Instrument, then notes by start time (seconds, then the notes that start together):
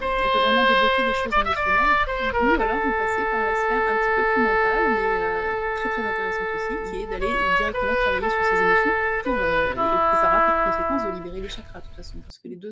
oboe
0.00 C5
1.31 D5
1.44 E5
1.55 D5
2.07 C5
2.32 A#4
2.58 A4
7.20 C#5
7.73 B4
8.21 A4
9.25 B4
9.75 E4